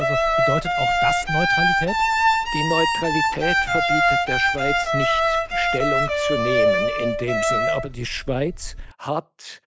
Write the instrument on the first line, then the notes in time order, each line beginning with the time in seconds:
violin
0.00 E5
0.64 F5
1.26 G5
1.87 A5
2.45 A#5
3.04 A5
3.40 G5
3.66 F5
4.26 G5
4.58 F5
4.85 E5
5.50 F5
5.79 E5
6.08 D5
7.27 E5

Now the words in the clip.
Also bedeutet auch das Neutralität? Die Neutralität verbietet der Schweiz nicht Stellung zu nehmen in dem Sinn, aber die Schweiz hat